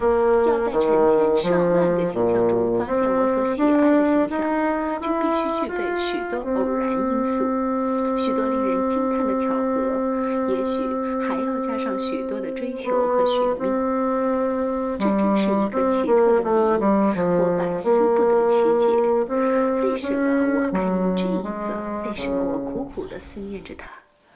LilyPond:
\new Staff \with { instrumentName = "bassoon" } { \time 4/4 \tempo 4 = 84 ais4 dis4 f4 ais,4 | c'4 d'4 dis'4 e'4 | f'4 c'2.~ | c'1~ |
c'2 b4 c'4~ | c'4 g4 c'8 ais8 a8 g8 | f4 ais2 c'4 | cis'4 fis4 gis4 cis4 | }